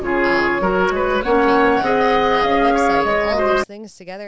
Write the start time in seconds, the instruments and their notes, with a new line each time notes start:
0.00 bassoon C#3, clarinet F4, oboe G#4, flute C#5
0.60 bassoon F#3, clarinet F#4, oboe A#4
0.90 bassoon G#3, oboe B4
1.22 bassoon A#3, clarinet C#4, oboe C#5, flute F#5
1.81 bassoon C4, clarinet G#4, oboe D#5
2.42 bassoon C#4, flute F5
2.74 oboe C#5
3.03 bassoon G#3, flute D#5
3.33 clarinet F#4, oboe C5